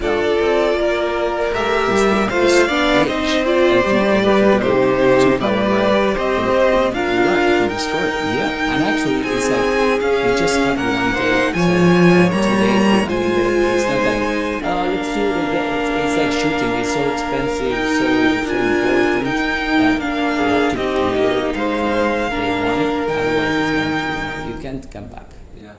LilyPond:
<<
  \new Staff \with { instrumentName = "violin" } { \time 4/4 \tempo 4 = 78 d''2 e''4 f''4 | dis''8 d''4. c''4 d''4 | dis''4 f''4 g''2 | gis''4 f''4 fis''4 gis''4 |
ais''4 gis''2 f''4~ | f''2. g''4 | gis''4 g''4 f''4 dis''4 | f''2 g''2 | }
  \new Staff \with { instrumentName = "violin" } { \time 4/4 a'4 ais'2 c''8 d''8 | c''4. b'8 g'4 b'4 | c''4 ais'2. | gis'2 ais'8 c''8 cis''4~ |
cis''4 c''2 ais'4~ | ais'1~ | ais'2~ ais'8 gis'8 g'4 | c''4 ais'2. | }
  \new Staff \with { instrumentName = "viola" } { \time 4/4 f'2 g'4 f'8 d'8 | dis'8 f'8 g'4 dis'4 g'4~ | g'4 f'4 dis'2~ | dis'4 cis'4. dis'8 f'4 |
ais4 f'4 dis'4 d'4~ | d'2. dis'4 | f'4 dis'4 d'4 dis'4~ | dis'4 d'4 dis'2 | }
  \new Staff \with { instrumentName = "cello" } { \time 4/4 d'8 c'8 ais4 a8 g8 a8 b8 | c'4 g4 c4 g4 | c'4 d'4 dis'2 | c'4 cis'4 ais4 f4 |
g4 gis2 ais4~ | ais2. dis'4 | d'4 dis'4 ais4 c'8 ais8 | gis4 ais4 dis2 | }
>>